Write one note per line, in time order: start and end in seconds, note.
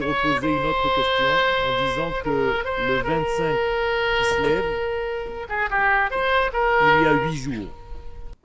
0.00 0.41 C#5
0.41 2.24 C5
2.24 2.64 A#4
2.64 3.03 C5
3.03 5.47 A#4
5.49 5.69 G#4
5.70 6.10 G4
6.10 6.51 C5
6.53 7.34 A#4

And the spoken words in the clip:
reposer une autre question en disant que le 25 qui se lève, il y a huit jours.